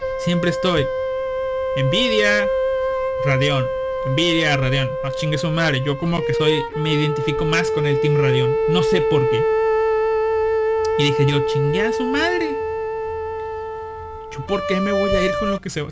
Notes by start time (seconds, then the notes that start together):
0.00 C5
6.15 A#4
6.72 A4
14.47 D5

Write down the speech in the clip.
siempre estoy Nvidia, Radeon. Nvidia, Radeon. No chingue su madre. Yo como que soy, me identifico más con el Team Radeon. No sé por qué. Y dije yo, chingue a su madre. Yo por qué me voy a ir con lo que se va.